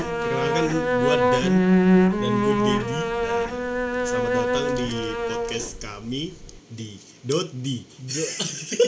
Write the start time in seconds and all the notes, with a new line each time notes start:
0.00 A#3
0.71 B3
1.41 F#3
2.11 G#3
2.80 A#3
3.49 B3
4.89 A#3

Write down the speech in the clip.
Perkenalkan gua Dan Dan gue Dedi. Nah, selamat datang di podcast kami di Dot di.